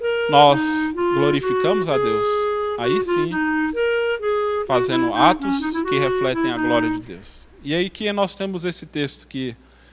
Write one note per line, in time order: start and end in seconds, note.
0.00 0.47 A#4
0.47 0.93 D#4
0.93 1.39 F4
1.39 1.85 F#4
1.88 2.80 G#4
2.80 3.03 F#4
3.04 3.28 F4
3.28 3.73 D#4
3.73 4.19 A#4
4.19 4.66 G#4
4.68 4.88 F#4
4.88 5.11 E4
5.11 5.35 D#4
5.39 5.59 C#4
5.59 5.71 D#4
5.72 5.83 E4
5.83 6.30 F#4
6.31 6.52 E4
6.52 6.99 D#4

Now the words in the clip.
nós glorificamos a Deus, aí sim, fazendo atos que refletem a glória de Deus. E aí que nós temos esse texto que